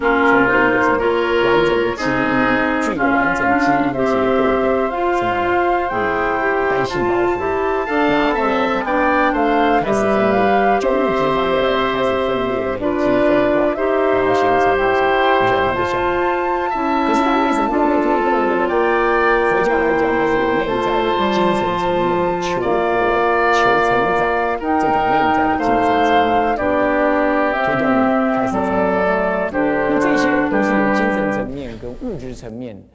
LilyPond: <<
  \new Staff \with { instrumentName = "flute" } { \time 4/4 \tempo 4 = 61 ais'8 c''8 cis''4 dis''4 f''4 | e''4 f''4 g''4 a''4~ | a''4 g''8 f''8 e''8 f''8 e''4~ | e''4 d''4 e''8 f''8 g''4 |
a''2. g''4~ | g''4 a''2 f''4~ | f''4 g''4 f''4 d''4 | e''4 d''4 c''4 b'4 | }
  \new Staff \with { instrumentName = "oboe" } { \time 4/4 f'4 ais'4 gis'4 f'4 | c''1 | f''8 e''8 d''8 c''8 b'4 c''4~ | c''4 b'4 c''2~ |
c''4 e''4 a'4 d''4 | c''2. d''4~ | d''4 ais'4 c''4 g'4~ | g'4 a'4 g'8 fis'8 g'4 | }
  \new Staff \with { instrumentName = "clarinet" } { \time 4/4 cis'8 dis'8 f'4 dis'4 cis'8 d'8 | g'4 f'4 gis'8 g'8 f'8 g'8 | a'4 d'4 g'2~ | g'4 f'4 g'2 |
f'4 e'4 f'2 | e'4 f'2.~ | f'4 dis'2 d'4 | c'4. a8 d'2 | }
  \new Staff \with { instrumentName = "bassoon" } { \time 4/4 ais2 c'4 cis'4 | c'4 f'4 e'4 f'8 e'8 | d'8 c'8 b8 a8 g4 c'4~ | c'4 d'4 dis'4 e'4 |
f'4 cis'4 d'8 c'8 ais4~ | ais4 a8 g8 f4 ais4~ | ais4 dis'4 a4 b4 | c'4 fis4 d4 g4 | }
>>